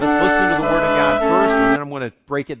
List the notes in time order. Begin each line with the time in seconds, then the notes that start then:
0.00 D4 A4 F#5
0.61 G#3 B4 E5
1.19 A3 C#4 A4
1.48 G4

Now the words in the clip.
Let's listen to the Word of God first, and then I'm going to break it